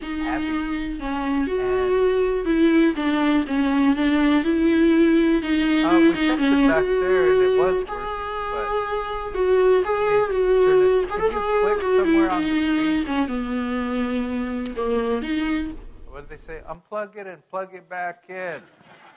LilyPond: \new Staff \with { instrumentName = "viola" } { \time 4/4 \tempo 4 = 122 dis'2 cis'4 fis'4~ | fis'4 e'4 d'4 cis'4 | d'4 e'2 dis'4 | e'8 dis'8 cis'8. fis'2~ fis'16 |
gis'2. fis'4 | gis'4 fis'4. gis'16 a'16 gis'4 | fis'8 e'8 dis'4. cis'8 b4~ | b2 ais4 dis'4 | }